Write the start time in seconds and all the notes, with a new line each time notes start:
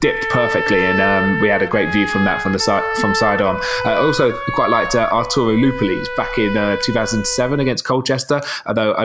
0.02 A4
1.71 G#4
2.58 A4
3.44 B4
4.28 C#5
5.17 B4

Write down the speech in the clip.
dipped perfectly, and um, we had a great view from that from the side from side on. I also quite liked uh, Arturo Lupoli's back in uh, 2007 against Colchester, although I